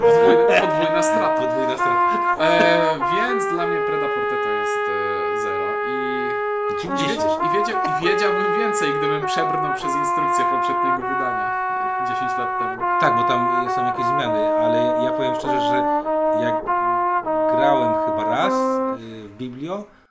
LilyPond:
\new Staff \with { instrumentName = "trombone" } { \time 4/4 \tempo 4 = 101 ais4 dis'2 f'4 | dis'4 f'8 g'8 gis'2~ | gis'2.~ gis'8 cis'8 | dis'8 f'8 fis'8 gis'2 fis'8~ |
fis'8 f'2 fis'4.~ | fis'4. f'4. fis'8 f'8 | dis'2 d'4 dis'4 | f'4 dis'2 c'4 | }